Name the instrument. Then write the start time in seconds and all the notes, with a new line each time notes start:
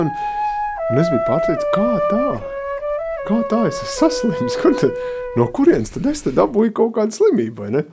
flute
0.00 G#5
0.77 E5
1.56 D5
2.39 C#5
2.80 D5
2.98 E5
3.17 C#5
3.96 B4